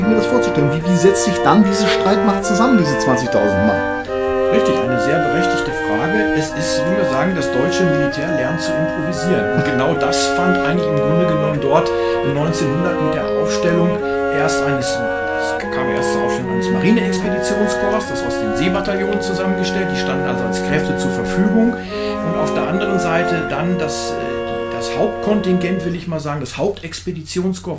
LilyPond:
<<
  \new Staff \with { instrumentName = "clarinet" } { \time 4/4 \tempo 4 = 74 ais'4 d''4 e''4 f''8 a''8 | g''4 dis''4 f''4 g''4 | gis''2.~ gis''16 fis''8.~ | fis''16 f''4 dis''4 cis''4 dis''8.~ |
dis''4~ dis''16 f''4 fis''4 gis''8.~ | gis''16 ais''4 gis''4. fis''4~ fis''16~ | fis''2. dis''4 | f''4 cis''2. | }
  \new Staff \with { instrumentName = "horn" } { \time 4/4 f'4 ais'2 c''4 | d''4 c''4. ais'4. | c''4 cis''4 dis''2~ | dis''16 cis''4 c''4 ais'4 gis'8 ais'16~ |
ais'16 c''4 cis''2 b'8.~ | b'16 ais'4 dis''4 cis''4 ais'8.~ | ais'2. gis'8 fis'8 | f'1 | }
  \new Staff \with { instrumentName = "horn" } { \time 4/4 d'4 f'4 g'4 f'8 e'8 | d'4 g'4 f'4 dis'4~ | dis'4 f'4 dis'4~ dis'16 gis'8.~ | gis'2~ gis'16 f'4 dis'8.~ |
dis'16 gis'2 cis'8 dis'8 f'8.~ | f'16 fis'2 f'4 cis'8.~ | cis'2. c'4~ | c'4 ais2. | }
  \new Staff \with { instrumentName = "cello" } { \time 4/4 ais,4 ais4 a8 g8 a4 | b4 c'4 d'4 dis'4 | c'4 cis'4 c'2~ | c'16 cis'4 gis4 ais4 c'8.~ |
c'16 gis4 cis'4 ais4 gis8.~ | gis16 fis4 b4 cis'4 fis8.~ | fis2. gis4 | a4 ais2. | }
>>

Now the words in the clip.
ich mir das vorzustellen? Wie, wie setzt sich dann diese Streitmacht zusammen, diese 20.000 Mann? Richtig, eine sehr berechtigte Frage. Es ist, wie wir sagen, das deutsche Militär lernt zu improvisieren. Und genau das fand eigentlich im Grunde genommen dort in 1900 mit der Aufstellung erst eines, das kam erst zur Aufstellung eines Marineexpeditionskorps, das aus den Seebataillonen zusammengestellt, die standen also als Kräfte zur Verfügung. Und auf der anderen Seite dann das, äh, die, das Hauptkontingent, will ich mal sagen, das Hauptexpeditionskorps,